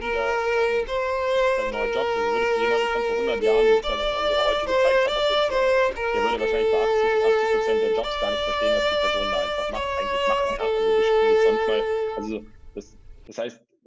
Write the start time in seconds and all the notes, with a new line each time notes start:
0.00 A#4
0.87 C5
1.71 A#4
3.40 A4
3.83 D5
4.66 C5
5.07 D5
5.49 C5
5.95 A#4
6.38 A4
8.03 D5
9.74 C#5
10.58 A4